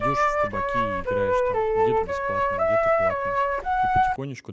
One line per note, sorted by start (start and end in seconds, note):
0.00 0.50 D5
0.51 1.03 C#5
1.05 1.53 B4
1.53 2.05 A4
2.07 2.58 C#5
2.58 3.09 E5
3.09 3.61 C#5
3.63 4.14 F#5